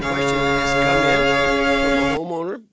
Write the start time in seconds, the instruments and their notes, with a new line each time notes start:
0.00 cello C#3, viola G#4, violin C#5 F5
1.46 cello C#4